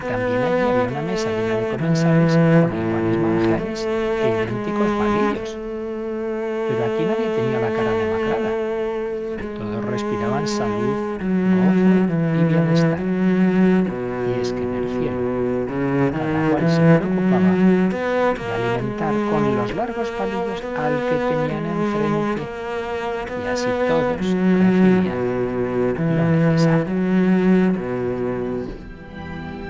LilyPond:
\new Staff \with { instrumentName = "cello" } { \time 4/4 \tempo 4 = 67 b4 a4 e4 a,4 | a4 gis4 a2~ | a2~ a8 gis4.~ | gis8 fis4 e4 fis4 b,8~ |
b,4. cis8 dis8 e8 fis4 | b8 ais8 gis4 ais4 b4 | gis4 ais4 b4 fis4 | b,4 e4 fis4 b,4 | }